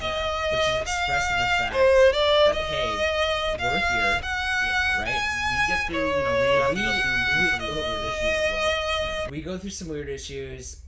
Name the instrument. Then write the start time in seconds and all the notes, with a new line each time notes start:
violin
0.00 D#5
0.85 F5
1.72 C5
2.12 D5
2.52 D#5
3.58 F5
4.22 F#5
5.05 G#5
5.92 C#5
6.75 F#5
7.59 D#5